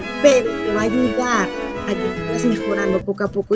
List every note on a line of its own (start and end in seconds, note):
0.00 0.43 G#3
0.00 0.43 B3
0.00 0.45 E5
0.00 0.43 G#5
0.43 0.65 C#4
0.43 1.29 E4
0.43 0.85 G#4
0.43 0.87 E5
0.66 0.86 B3
0.85 1.29 A3
0.85 1.28 C#5
0.85 1.72 F#5
1.29 1.51 B3
1.29 1.50 D4
1.29 1.94 B4
1.51 1.71 A3
1.51 1.74 C#4
1.71 1.92 G#3
1.71 2.15 B3
1.71 2.58 E5
1.94 2.14 F#3
1.94 2.15 A4
2.14 2.57 E3
2.14 3.01 E4
2.14 2.58 G#4
2.58 3.01 A3
2.58 3.01 A4
2.58 3.01 C5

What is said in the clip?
pero te va a ayudar que vayas mejorando poco a poco.